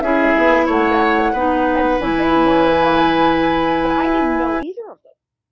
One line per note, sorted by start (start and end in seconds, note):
0.00 0.34 C#4
0.00 1.34 E4
0.00 0.66 G#4
0.00 0.66 E5
0.37 0.67 B3
0.66 1.33 A3
0.66 1.32 C#5
0.66 2.00 F#5
1.32 1.98 B3
1.32 2.00 D#4
1.32 4.62 B4
2.00 3.97 E3
2.00 4.63 E4
2.00 4.63 G#5
3.97 4.63 E4